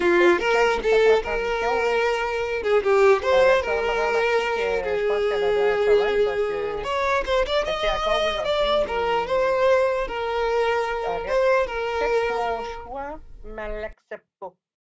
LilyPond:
\new Staff \with { instrumentName = "violin" } { \time 4/4 \tempo 4 = 149 f'4 ais'4 a'4 ais'4~ | ais'2~ ais'8 gis'8 g'4 | c''4 ais'2. | gis'1~ |
gis'4 cis''4 c''8 d''8 dis''4~ | dis''4 d''4 ais'4 c''4~ | c''4 ais'2. | c''4 ais'2. | }